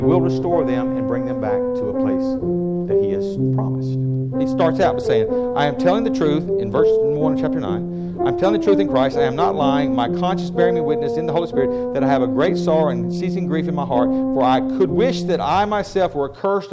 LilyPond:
\new Staff \with { instrumentName = "tuba" } { \time 4/4 \tempo 4 = 125 c4 c'2 b4 | c'4 f4 g4 c4~ | c4 c'4 b8 a8 b4 | c'4 f8 g8 a4 c'4 |
f4 f'8 e'8 d'8 c'8 ais8 g8 | c'4 f4 ais2 | b4 c'4 f2~ | f4 c'2 f4 | }